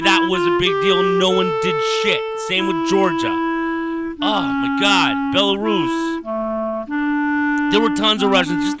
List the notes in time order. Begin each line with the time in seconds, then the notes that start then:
0.00 E4
0.31 F4
0.63 G4
1.26 A4
2.55 E4
4.16 D4
4.30 C#4
5.60 E4
6.22 A3
6.87 D4
8.14 C4
8.44 D4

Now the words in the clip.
that was a big deal no one did shit. Same with Georgia. Oh my God. Belarus. There were tons of Russians. Just